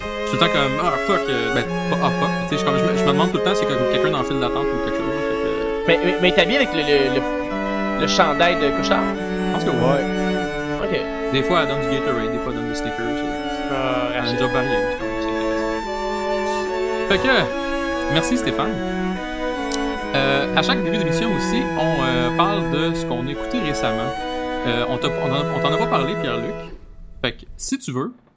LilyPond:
<<
  \new Staff \with { instrumentName = "violin" } { \time 4/4 \tempo 4 = 72 dis''4 e''8 fis''8 gis''4 dis''8 e''16 fis''16 | dis''4 cis''2 fis''4~ | fis''4 e''2 fis''4~ | fis''4 e''2 fis''4~ |
fis''4 gis''4 a''2~ | a''4 gis''4 fis''2~ | fis''4 gis''2. | fis''2 e''2 | }
  \new Staff \with { instrumentName = "violin" } { \time 4/4 c''4 cis''2. | c''4 gis'4 a'2 | b'2 a'2~ | a'1~ |
a'4 b'4 cis''4 d''4 | cis''2. b'4~ | b'1 | cis''4 b'2. | }
  \new Staff \with { instrumentName = "viola" } { \time 4/4 gis'2. a'4 | gis'8 fis'8 e'2 d'4~ | d'2 cis'4 d'4~ | d'4 cis'2 d'4~ |
d'2 e'4 fis'4~ | fis'4 e'2 dis'8 cis'8 | dis'4 e'2.~ | e'4 dis'4 gis'2 | }
  \new Staff \with { instrumentName = "cello" } { \time 4/4 gis4 cis'4 f4 fis4 | gis4 cis'2 d'4 | b4 g4 a8 g8 fis8 e8 | fis8 d8 a2 d'4 |
cis'4 b4 a4 gis4 | a8 b8 cis'8 b8 a8 fis8 b8 a8 | gis8 fis8 e8 fis8 e2 | a4 b4 e2 | }
>>